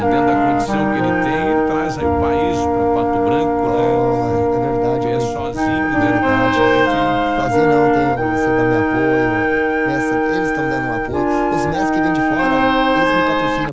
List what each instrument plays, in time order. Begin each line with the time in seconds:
0.00 bassoon A#3, clarinet D4, oboe A#4, flute F5
0.32 bassoon G#3
0.66 bassoon G3, clarinet D#4, flute G5
0.96 bassoon F3
1.29 bassoon D#3
1.96 bassoon A#3, clarinet D4, flute F5
5.53 bassoon D#4, clarinet D#4, flute G5
5.92 bassoon D4
6.21 bassoon C4, oboe C5
6.54 bassoon A#3
6.85 bassoon G#3, flute F5
7.49 bassoon A#3, clarinet D4, oboe A#4
8.16 bassoon D#3, clarinet D#4, flute G5
11.10 bassoon D4, clarinet F4, flute G#5
11.73 clarinet D#4, bassoon D#4, flute G5
12.37 bassoon C4, oboe C5
13.04 bassoon G#3, flute G#5